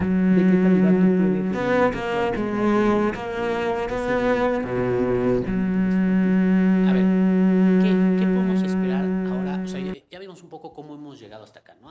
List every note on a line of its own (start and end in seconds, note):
0.00 1.54 F#3
1.54 1.93 B3
1.93 2.32 A#3
2.36 3.13 G#3
3.14 3.89 A#3
3.89 4.64 B3
4.64 5.42 B2
5.46 9.94 F#3